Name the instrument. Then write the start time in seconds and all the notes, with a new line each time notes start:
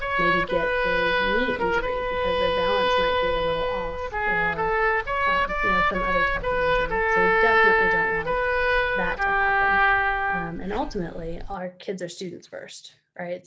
oboe
0.00 C#5
0.48 B4
1.59 A#4
1.81 B4
4.12 G#4
4.56 A4
5.06 C#5
5.48 D5
5.93 C#5
6.42 B4
6.90 A4
8.25 B4
9.17 G4